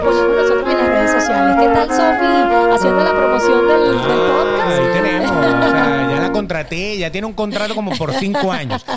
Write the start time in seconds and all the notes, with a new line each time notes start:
0.00 A#3 F4 A#4 C#5
0.33 F#4
0.63 C4 F4 G#4 D#5
0.95 D#4
1.23 C#4 F5
1.55 A#3 A#4
1.69 A4
1.84 C4 D#4 G#4 F#5
2.15 C#4 F4 F5
2.48 A#3 A#4
2.77 F#3 F#4 D#5
3.12 G#3
3.39 A#3 F4 C#5
3.71 C5
4.00 D#3 F#4
4.60 F3 F4 A4
4.93 D#4
5.22 A#2 C#4 F4 A#4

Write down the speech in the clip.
ponemos nosotros en las redes sociales. ¿Qué tal, Sofi, haciendo la promoción del, del Ah, podcast? Ahí tenemos, o sea, ya la contraté, ya tiene un contrato como por cinco años.